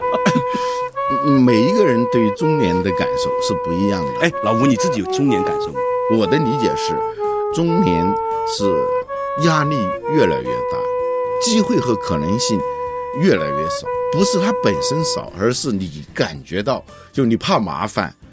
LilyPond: \new Staff \with { instrumentName = "saxophone" } { \time 4/4 \tempo 4 = 126 b'2 cis''4 b'4~ | b'4 ais'4 b'2~ | b'4 cis''4 b'8 fis'8 gis'4 | b'4 a'2 gis'4 |
a'2 b'4 cis''4~ | cis''4 ais'4 b'2~ | b'1 | cis''4 b'2. | }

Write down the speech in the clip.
每一个人对于中年的感受是不一样的。哎，老吴，你自己有中年感受吗？我的理解是，中年是压力越来越大，机会和可能性越来越少。不是它本身少，而是你感觉到，就你怕麻烦，